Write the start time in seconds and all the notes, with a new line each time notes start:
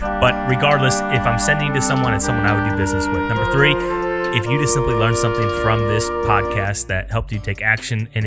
0.00 G3 A#3 D4 G4
1.64 C4 A4
2.21 D4 G4 A#4
2.78 A#4
3.32 F3 F4 C5
3.88 A4
4.44 A#3 A#4 D5